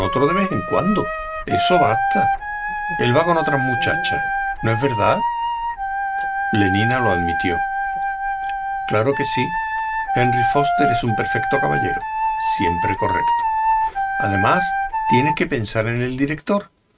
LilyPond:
\new Staff \with { instrumentName = "flute" } { \time 4/4 \tempo 4 = 125 cis''4 dis''2 f''4 | g''4 gis''2 g''4~ | g''4. gis''8 ais''2 | g''1~ |
g''2. a''4~ | a''4 g''4 f''4 g''4~ | g''4 a''2 ais''4 | a''4 g''2 a''4 | }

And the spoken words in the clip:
otro de vez en cuando. Eso basta. Él va con otras muchachas, ¿no es verdad? Lenina lo admitió. Claro que sí. Henry Foster es un perfecto caballero, siempre correcto. Además, tienes que pensar en el director.